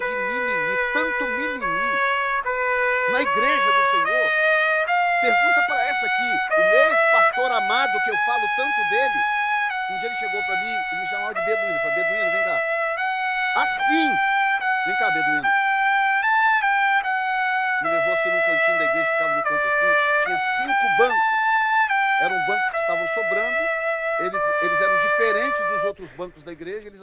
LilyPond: \new Staff \with { instrumentName = "trumpet" } { \time 4/4 \tempo 4 = 74 b'2 cis''4 b'4 | cis''4 dis''4 f''4 fis''4 | dis''8 e''8 fis''4 gis''2 | fis''2 e''2 |
fis''4 g''4 fis''4 g''4 | a''8 g''8 fis''4 e''2 | d''4 fis''8 g''8 a''4 g''8 fis''8 | e''2 d''2 | }